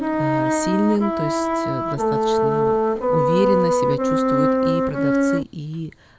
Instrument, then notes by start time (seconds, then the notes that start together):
bassoon
0.00 D#4
1.00 E4
1.97 A3
3.00 B3
3.96 C4
4.91 C#4